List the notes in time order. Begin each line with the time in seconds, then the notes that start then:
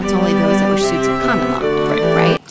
0.00 G3 B3 G4 D5
0.80 C3 C4 E5
1.21 B3
1.56 A3 F#4 D5
1.62 D3
2.00 E3 G4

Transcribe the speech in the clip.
It's only those that were suits at common law. Right. Right?